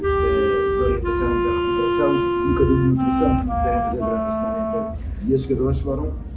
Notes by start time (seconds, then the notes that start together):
0.00 G4
1.01 F4
2.94 C4
3.45 A#3
3.97 A3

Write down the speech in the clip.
de, orientação, da recuperação, um bocadinho de nutrição que devem fazer durante a semana inteira. E os jogadores foram